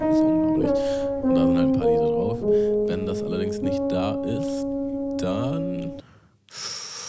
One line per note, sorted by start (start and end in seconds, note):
0.00 0.59 D#4
0.62 1.22 C#4
1.23 1.80 C4
1.80 2.40 A#3
2.41 3.61 G#3
3.61 6.00 C#4